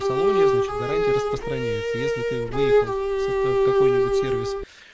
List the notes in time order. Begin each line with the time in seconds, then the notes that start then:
0.00 G4
0.68 G#4
1.42 A#4
2.52 G#4
2.86 G4